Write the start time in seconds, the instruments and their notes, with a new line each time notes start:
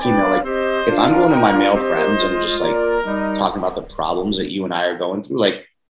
0.00 bassoon B3, clarinet D4, oboe D5, flute G5
0.22 flute F5
0.41 bassoon C4, clarinet G4, oboe C5, flute D#5
0.86 bassoon D4, clarinet F4, flute F5
1.11 oboe A#4
1.30 clarinet D#4, bassoon D#4, flute G5
1.50 bassoon D4, clarinet F4, flute F5
1.72 bassoon C4, clarinet G4, oboe C5, flute D#5
1.93 bassoon A#3
2.16 bassoon G#3, clarinet F4
2.58 bassoon A#3, oboe A#4, flute D5
3.02 bassoon G3, clarinet D#4, flute D#5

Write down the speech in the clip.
female. Like, if I'm going to my male friends and just like talking about the problems that you and I are going through, like,